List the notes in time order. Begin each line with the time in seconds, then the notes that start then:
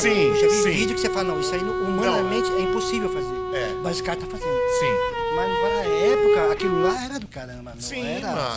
0.00 G#4
0.77 F#4
4.40 B4
5.12 A#4
5.83 G#4
6.60 F#4